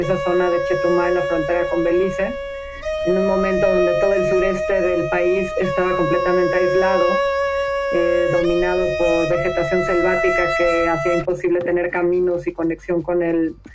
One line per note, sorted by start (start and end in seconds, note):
0.02 2.82 C#5
2.82 5.62 D#5
5.62 8.44 C#5
8.44 9.35 D#5
9.35 11.22 E5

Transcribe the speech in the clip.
esa zona de Chetumal, la frontera con Belice, en un momento donde todo el sureste del país estaba completamente aislado, eh, dominado por vegetación selvática que hacía imposible tener caminos y conexión con, el,